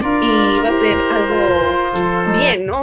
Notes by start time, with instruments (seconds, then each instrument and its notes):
0.00 tuba D4, trombone F4, oboe A#4 D5
0.66 tuba E4, trombone G4, oboe C5
1.28 trombone F4, tuba F4
1.92 tuba F3, oboe A4
2.24 trombone D#4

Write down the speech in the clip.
y iba a ser algo bien, ¿no?